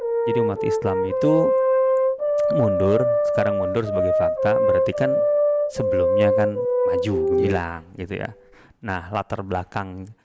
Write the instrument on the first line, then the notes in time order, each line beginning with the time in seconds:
horn
0.00 A#4
0.56 A4
0.81 A#4
1.08 C5
2.19 D5
3.84 D#5
4.36 C5
4.92 D5
5.75 C5
6.54 B4
7.08 G4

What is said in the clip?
Jadi umat Islam itu mundur, sekarang mundur sebagai fakta, berarti kan sebelumnya kan maju gemilang gitu ya. Nah, latar belakang